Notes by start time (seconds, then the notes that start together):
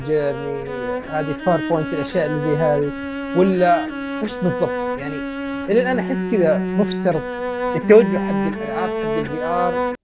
0.00 A#3
0.66 B3
1.06 C#4
1.39 D#4
1.74 C#4
2.11 B3
2.83 C#4
3.56 D#4
3.89 C#4
4.27 B3
4.98 C#4
5.69 F#3
7.13 B3
7.81 G3
8.54 A3
9.27 B3